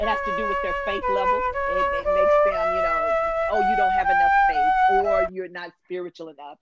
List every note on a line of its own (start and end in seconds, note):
0.01 1.02 C#5
1.02 1.52 B4
1.52 2.03 C#5
2.04 2.51 D5
2.51 3.52 E5
3.52 4.02 F#5
4.03 4.52 G5
4.52 5.03 F#5
5.03 5.28 E5